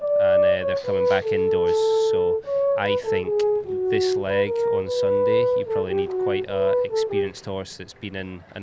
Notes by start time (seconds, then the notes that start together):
0.00 D5
0.60 C#5
0.83 B4
1.22 A4
2.44 C#5
2.81 B4
3.04 A4
3.23 G#4
3.64 F#4
4.26 B4
4.46 A#4
4.85 B4
5.66 A4
5.87 G4
6.06 F#4
6.48 B4
6.89 A4
7.09 G4